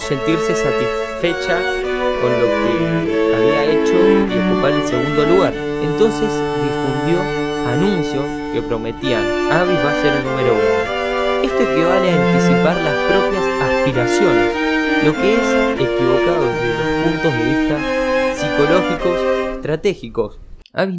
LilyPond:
<<
  \new Staff \with { instrumentName = "violin" } { \time 4/4 \tempo 4 = 98 e''2 fis''4 d''4~ | d''4 cis''4 a'4 d''4 | e''4 fis''2.~ | fis''2~ fis''8. a''4 g''16~ |
g''8. f''2 e''4 f''16~ | f''8. g''4 a''4 f''4 g''16~ | g''8. f''4 d''4 g''4~ g''16~ | g''4 gis''4 g''8. f''16 dis''4 | }
  \new Staff \with { instrumentName = "violin" } { \time 4/4 cis''2. b'4~ | b'4 a'4 e'4 fis'4 | a'1~ | a'2~ a'8. d''4~ d''16~ |
d''8. c''4 d''4 c''4~ c''16~ | c''8. d''4 c''4 ais'4~ ais'16~ | ais'8. c''4 ais'2~ ais'16~ | ais'4 c''4 d''4 c''4 | }
  \new Staff \with { instrumentName = "viola" } { \time 4/4 a'2 fis'2 | e'2 cis'4 d'4~ | d'8 cis'8 d'2.~ | d'2~ d'8. f'4 d'16~ |
d'8. g'8 a'8 g'2 a'16~ | a'8. g'2 f'4 dis'16~ | dis'16 d'8 c'4 f'4~ f'16 dis'4~ | dis'2 d'4 g'4 | }
  \new Staff \with { instrumentName = "cello" } { \time 4/4 a2 ais4 b8 a8 | gis8 e8 a4. g8 fis8 d8 | a4 d2.~ | d2~ d8. d'4 b16~ |
b8. a4 b4 c'4 f16~ | f8. b4 c'4 d'4 dis'16~ | dis'8. a4 ais4~ ais16 dis4 | dis'4 c'4 b4 c'4 | }
>>